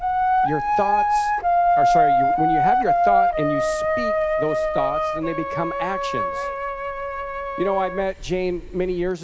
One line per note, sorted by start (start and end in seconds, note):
0.00 0.45 F#5
0.45 1.41 G#5
1.42 2.35 F5
2.35 2.83 F#5
2.84 3.32 F5
3.32 5.22 D#5
5.22 8.07 C#5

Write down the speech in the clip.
your thoughts, or sorry, you, when you have your thought and you speak those thoughts, then they become actions. You know, I met Jane many years